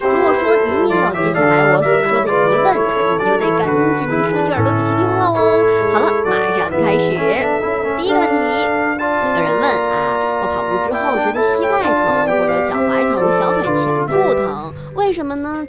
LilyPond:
<<
  \new Staff \with { instrumentName = "trumpet" } { \time 4/4 \tempo 4 = 132 c''2 d''8 e''8 f''4 | e''4 d''4 cis''4 d''8 cis''8 | b'2 a'4.~ a'16 cis''16~ | cis''4.~ cis''16 d''4 e''4~ e''16~ |
e''4.~ e''16 f''2 a''16~ | a''8. ais''2.~ ais''16 | g''4 a''8 g''8 a''4 g''8 f''8 | e''4 d''2 e''4 | }
  \new Staff \with { instrumentName = "horn" } { \time 4/4 g'4 a'4. cis''8 d''4~ | d''8 cis''8 b'4 a'2~ | a'4 gis'4 e'4.~ e'16 a'16~ | a'2~ a'8. gis'4 a'16~ |
a'2.~ a'8. d''16~ | d''1~ | d''4 cis''4 d''2 | c''2 b'8 a'8 b'4 | }
  \new Staff \with { instrumentName = "trombone" } { \time 4/4 e'2 f'8 g'8 a'4 | ais'8 e'8 f'8 e'4. d'8 e'8 | fis'4 e'8 d'8 cis'4.~ cis'16 e'16~ | e'4.~ e'16 fis'4 b4 cis'16~ |
cis'16 d'8 e'8 cis'8 d'2 f'16~ | f'1 | e'8 d'8 e'4 f'4 g'4~ | g'4 a'4 f'4 g'4 | }
  \new Staff \with { instrumentName = "tuba" } { \time 4/4 c'8 b8 a8 g8 f8 e8 d4 | g4 gis4 a8 cis'8 fis8 e8 | d4 e4 a,4.~ a,16 a16~ | a8. gis4 fis4 e4 a16~ |
a16 b8 cis'8 a8 d'2~ d'16~ | d'16 c'8 ais2.~ ais16~ | ais4 a4 d'8 c'8 b4 | c'4 f4 d4 g4 | }
>>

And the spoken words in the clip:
如果说您也有接下来我所说的疑问，那你就得赶紧竖起耳朵仔细听喽。好了，马上开始。第一个问题，有人问啊，我跑步之后觉得膝盖疼，或者脚踝疼，小腿前部疼，为什么呢？